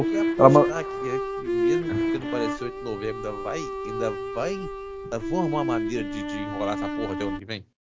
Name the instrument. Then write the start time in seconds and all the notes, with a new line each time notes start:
viola
0.00 E4
0.35 F4
0.72 G4
1.45 F4
1.83 E4
2.22 D4
2.58 G4
5.21 E4
5.94 D4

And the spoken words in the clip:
o- quer ela apostar que, é que mesmo tendo parecer 8 de novembro, ainda vai. Ainda vai. Ainda vão arrumar uma maneira de, de enrolar essa porra até o ano que vem?